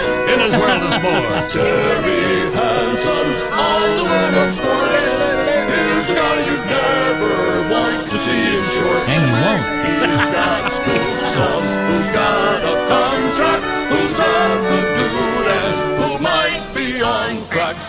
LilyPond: <<
  \new Staff \with { instrumentName = "violin" } { \time 4/4 \tempo 4 = 119 b'4 fis''2 e''4~ | e''4 dis''2 e''4 | fis''4 dis''8 d''8 dis''8 f''4.~ | f''8 fis''2.~ fis''8 |
gis''4 fis''4 gis''4 fis''8 e''8 | fis''2. e''4~ | e''4 d''4 e''4 fis''4 | e''4 fis''4 e''4 d''4 | }
  \new Staff \with { instrumentName = "trumpet" } { \time 4/4 fis'4 b'2. | cis''4 b'2. | ais'4 fis'8 f'8 fis'4 b'4 | ais'1 |
cis''2 d''8 a'4.~ | a'4 cis''4 fis'4 b'4 | a'8 g'8 fis'4 e'4 a'8 b'8 | cis''4 d''4 cis''4 a'4 | }
  \new Staff \with { instrumentName = "horn" } { \time 4/4 dis'8 cis'8 dis'8 e'8 fis'8 dis'8 gis'4 | fis'2. gis'4 | cis'4 dis'2. | d'4 dis'2. |
e'4 fis'4 e'4 d'4~ | d'4 cis'4 d'2 | cis'4 d'4 a'8 g'8 fis'8 g'8 | a'2 g'16 fis'16 g'8 fis'4 | }
  \new Staff \with { instrumentName = "cello" } { \time 4/4 b8 ais8 b8 cis'8 dis'8 b8 gis4 | ais4 b4. ais8 gis4 | fis4 b4. ais8 gis4 | ais4 dis2 dis'4 |
cis'4 b4 cis'4 d'4~ | d'8 cis'8 b8 ais8 b8 a8 g4 | a4 b4 cis'4 d'4 | a8 g8 fis8 d8 a4 d4 | }
>>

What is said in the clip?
in his world of sports. Terry Hanson on the world of sports. Here's a guy you'd never want to see in shorts. And you won't. He's got scoops on who's got a contract, who's a good dude, and who might be on crack.